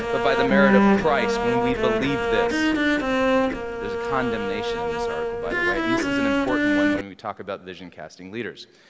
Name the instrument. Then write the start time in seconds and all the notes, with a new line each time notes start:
cello
0.00 A#3
0.49 G3
1.00 A#3
1.76 A3
2.05 A#3
2.50 D#4
2.75 D4
3.00 C4
3.52 A#3
5.50 F4
5.75 E4
6.01 C#4
6.48 D4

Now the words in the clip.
but by the merit of Christ when we believe this. There's a condemnation in this article, by the way, and this is an important one when we talk about vision casting leaders.